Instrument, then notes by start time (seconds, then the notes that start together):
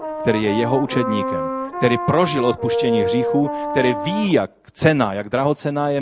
trombone
0.00 D#4
0.44 D4
0.87 C4
1.71 F4
2.57 A#3
3.42 D4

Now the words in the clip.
který je jeho učedníkem, který prožil odpuštění hříchů, který ví, jak cena, jak drahocená je